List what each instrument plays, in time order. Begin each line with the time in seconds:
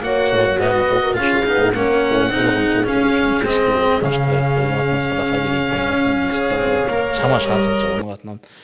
0.00 double bass A#3, cello F#4, horn C#5, oboe F#5
0.59 double bass B3, horn B4, oboe D#5
1.02 horn A#4
1.14 double bass C#4, cello F4, horn G#4, oboe F5
1.45 double bass B3, cello D#4
1.72 double bass A#3, cello C#4, horn A#4, oboe F#5
2.27 double bass C4, cello D#4, horn G#4
2.84 cello C#4, double bass C#4, oboe F5
3.44 double bass G#3, cello C4, oboe D#5
4.00 double bass C#3, cello C#4, oboe F5
5.76 double bass C#4
6.31 cello G#4, horn C#5
6.56 double bass C4
6.87 double bass A#3, cello A#4
7.17 double bass G#3
7.42 double bass G3, oboe D#5